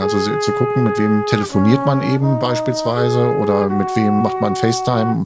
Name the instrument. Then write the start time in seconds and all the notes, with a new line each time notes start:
trombone
0.00 G#4
1.48 C#4
2.21 D#4
2.95 G#4
3.69 F#4